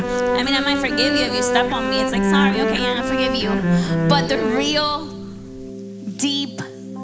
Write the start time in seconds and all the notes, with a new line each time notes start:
0.00 B3
0.44 C#4
0.88 D4
1.27 B3
1.71 C4
2.12 G3
2.53 A3
2.78 B3
2.97 C4
3.43 G3
3.62 F3
3.86 E3
4.27 A3